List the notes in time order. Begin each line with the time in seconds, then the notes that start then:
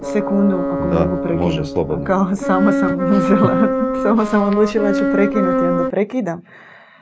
0.00 C#3
2.39 C#4
2.97 C4
4.15 G#3
4.75 C#4
5.32 C4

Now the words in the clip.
sekundu, ako Da, mogu prekinuti. može, slobodno. Kao samo sam uzela, samo sam odlučila da ću prekinuti, onda prekidam.